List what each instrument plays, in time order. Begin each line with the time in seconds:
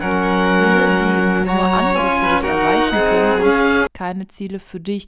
0.00 cello F#3, trombone C#4, violin A#4, oboe F#5
1.45 trombone F#4, violin C#5, oboe A#5
1.95 cello C#4, trombone F4, oboe G#5
2.21 violin B4
2.41 cello D#4, trombone F#4, violin A#4, oboe F#5
2.90 cello C4, trombone D#4, violin G#4
3.40 cello C#4, trombone C#4, oboe F5